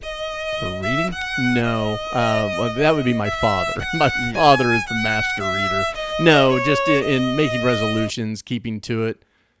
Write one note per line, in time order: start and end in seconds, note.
0.02 0.82 D#5
0.82 1.09 E5
1.12 1.63 F#5
1.63 3.24 D#5
3.24 3.78 E5
3.79 4.33 F#5
4.34 4.86 G#5
4.86 5.40 F#5
5.40 5.94 E5
5.95 6.49 D#5
6.50 7.01 C#5
7.01 8.09 D#5